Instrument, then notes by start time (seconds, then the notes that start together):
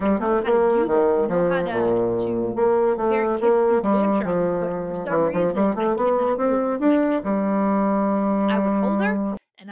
bassoon
0.00 G3
0.20 A3
0.45 A#3
0.86 D#3
1.28 F3
1.70 A#2
2.55 A#3
2.96 A3
3.40 A#3
3.82 G3
4.23 F3
5.09 E3
5.33 F3
5.54 G3
5.75 A3
5.96 B3
6.37 C4
6.79 D4
7.24 G3